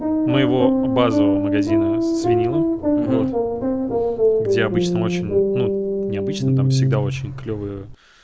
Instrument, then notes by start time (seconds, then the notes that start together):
tuba
0.00 D#4
0.27 D4
0.57 C4
1.10 D4
1.67 E4
2.24 F4
2.50 E4
2.82 D4
3.06 C4
3.32 A#3
3.61 C4
3.90 A#3
4.17 A3
4.44 G3
4.70 F3
5.29 G3
6.39 C3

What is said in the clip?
моего базового магазина с винилом, Мгм. вот, где обычно очень, ну, необычно, там всегда очень клевый,